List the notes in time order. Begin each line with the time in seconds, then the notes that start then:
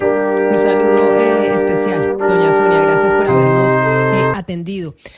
0.00 G3 A#3 D4 G4
2.19 D4 G4 A#4
3.26 C3 D#4 C5
3.82 A4